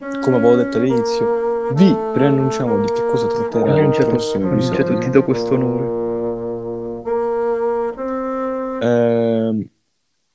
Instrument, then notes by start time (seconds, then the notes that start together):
bassoon
0.00 C#4
0.88 A#3
1.74 A3
2.66 A#3
3.50 D#3
4.41 F3
5.29 A#2
7.04 A#3
7.96 C4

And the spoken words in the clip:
come avevo detto all'inizio, vi preannunciamo di che cosa tratterà il Annunciato, prossimo annunciato, ti episodio. do questo onore. Ehm,